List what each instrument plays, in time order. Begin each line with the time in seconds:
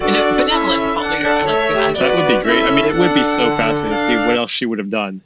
0.00 cello D4, saxophone F#4, clarinet A4, violin D5
0.48 cello C#4, saxophone E4, violin E5
0.96 cello D4, saxophone D4, violin F#5
1.22 saxophone A4, clarinet D5
1.43 cello A3, clarinet C#5, violin E5
1.71 saxophone G4
1.94 cello B3, saxophone F#4, clarinet B4, violin D5
2.41 cello C#4, saxophone E4, clarinet A4, violin E5
2.90 cello D4, saxophone D4, violin F#5
3.38 cello D3
3.88 cello D4, violin F5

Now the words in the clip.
And a benevolent cult leader, I like to imagine. That would be great. I mean, it would be so fascinating to see what else she would have done.